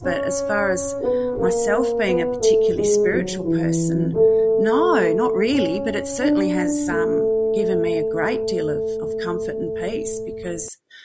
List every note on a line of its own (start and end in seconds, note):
0.03 1.03 C#4
1.03 1.37 B3
1.38 2.07 A#3
2.07 2.40 B3
2.40 2.75 A3
2.77 3.11 G#3
3.13 3.44 F#3
3.44 4.13 E3
4.13 5.51 A3
5.53 6.21 C#4
6.21 6.90 D4
6.90 10.68 A3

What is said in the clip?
But as far as myself being a particularly spiritual person, no, not really. But it certainly has um, given me a great deal of, of comfort and peace because